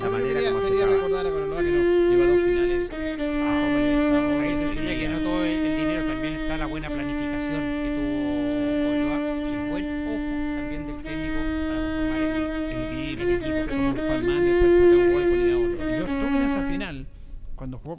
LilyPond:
\new Staff \with { instrumentName = "viola" } { \time 4/4 \tempo 4 = 114 g'2. f'4~ | f'4. dis'8 d'2~ | d'4 dis'2.~ | dis'4 d'2.~ |
d'1~ | d'4 dis'2.~ | dis'4 f'8 dis'8 cis'8 dis'8 f'4~ | f'2 dis'8 cis'4. | }